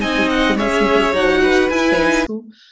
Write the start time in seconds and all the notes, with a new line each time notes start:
0.00 C4 D#4 D#5 G#5
0.29 F#5
0.56 C#4 G#4 C#5 E5
1.13 D#4 F#4 F#5
1.42 B4
1.69 E4 G#5
1.98 D#4